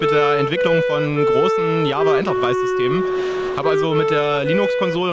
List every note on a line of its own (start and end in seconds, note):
0.00 0.53 A4
0.54 1.09 B4
1.13 1.95 A4
1.95 2.23 G4
2.23 3.60 F#4
3.60 3.87 G4
3.87 4.42 A4
4.42 4.98 B4